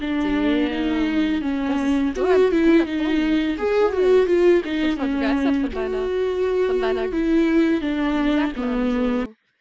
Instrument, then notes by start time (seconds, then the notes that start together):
viola
0.00 D4
0.70 D#4
1.41 C#4
2.15 F#4
2.51 E4
2.85 D#4
3.57 G#4
3.92 F#4
4.26 F4
4.64 D#4
4.96 C#4
5.72 F#4
7.12 E4
7.81 D4
8.56 B3